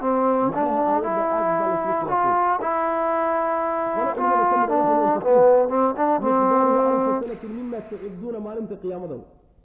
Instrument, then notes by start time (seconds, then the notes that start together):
trombone
0.00 C4
0.54 D4
1.03 E4
2.07 F4
2.61 E4
4.17 F4
4.68 D4
5.21 B3
5.68 C4
5.97 D4
6.21 C4